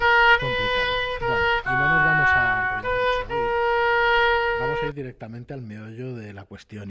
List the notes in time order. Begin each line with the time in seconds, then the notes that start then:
0.00 A#4
0.38 B4
1.21 A#4
1.65 F#4
2.83 B4
3.29 A#4